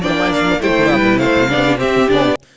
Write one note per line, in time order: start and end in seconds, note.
0.00 0.60 A#3
0.00 0.60 D4
0.00 0.59 D5
0.00 0.32 G5
0.33 0.62 F5
0.60 0.89 A3
0.60 1.49 E4
0.60 0.91 C5
0.60 1.18 G5
0.92 1.18 G3
0.92 1.20 B4
1.18 1.48 A3
1.18 1.49 C5
1.18 1.77 F5
1.49 1.77 B3
1.49 1.77 D4
1.49 1.77 D5
1.77 2.07 C4
1.77 2.36 G4
1.77 2.10 E5
2.07 2.36 B3
2.07 2.36 D4
2.07 2.36 D5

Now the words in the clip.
para mais uma temporada na Primeira Liga de Futebol.